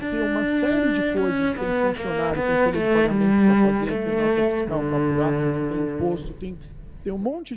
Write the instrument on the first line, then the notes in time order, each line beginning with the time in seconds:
cello
0.00 D4
1.17 C#4
1.57 B3
1.96 A#3
2.35 B3
2.73 A3
3.09 G3
3.89 A3
4.67 D3